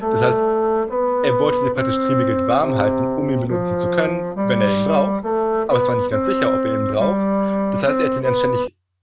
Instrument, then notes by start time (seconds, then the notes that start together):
bassoon
0.00 A3
0.89 B3
1.74 C4
2.59 C3
3.49 F3
4.35 G3
5.23 A3
5.68 B3
6.10 C4
6.98 G3
7.84 C4
8.23 B3